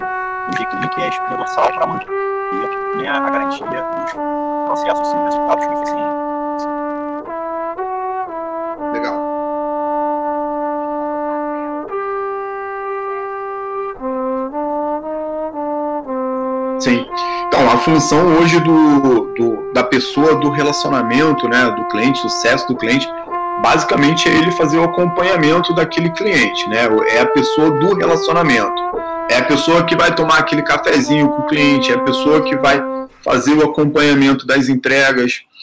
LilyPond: \new Staff \with { instrumentName = "trombone" } { \time 4/4 \tempo 4 = 58 fis'2 g'4 cis'8 e'8 | d'2. e'8 fis'8 | e'8 d'2. g'8~ | g'4. c'8 d'8 dis'8 d'8 c'8~ |
c'8 f'2 g'4 f'8~ | f'2 e'8 f'4.~ | f'4 e'8 f'8 a'4 g'8 f'8 | e'2 d'8 c'4. | }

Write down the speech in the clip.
o G-Click é a dorsal para manter né, a garantia dos processos sendo executados com eficiência. Legal. E qual é o papel do, do sucesso do cliente nessa jornada? Sim. Então, a função hoje do, do, da pessoa do relacionamento, né, do cliente, sucesso do cliente, basicamente é ele fazer o acompanhamento daquele cliente, né? É a pessoa do relacionamento. É a pessoa que vai tomar aquele cafezinho com o cliente, é a pessoa que vai fazer o acompanhamento das entregas,